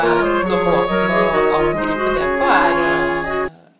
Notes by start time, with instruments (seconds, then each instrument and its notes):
0.00 bassoon A#3, clarinet F4, oboe A#4, flute C#5
0.20 bassoon G#3, oboe C5
0.42 bassoon F#3, clarinet G#4, oboe C#5
0.65 bassoon F3
0.86 bassoon F#3, clarinet A#4, flute D#5
1.11 clarinet G#4
1.30 bassoon D#3, clarinet F#4
1.56 clarinet F4
1.72 bassoon G#3, clarinet D#4, oboe C5
1.95 clarinet F#4
2.15 bassoon C#3, oboe G#4, flute C#5
2.40 clarinet F4
2.52 clarinet D#4
2.60 clarinet F4
3.23 clarinet F#4, flute D#5